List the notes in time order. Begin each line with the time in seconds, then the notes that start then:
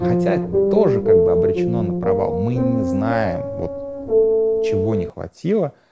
0.00 F3
0.51 G3
1.05 A3
1.54 F3
2.02 A#3
2.55 C4
3.06 C#4
4.07 A3